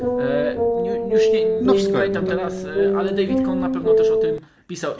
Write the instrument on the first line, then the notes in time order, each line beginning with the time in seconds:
tuba
0.00 B3
0.56 A#3
1.09 A3
1.65 G3
2.19 F#3
2.74 G3
3.28 C4
3.83 A3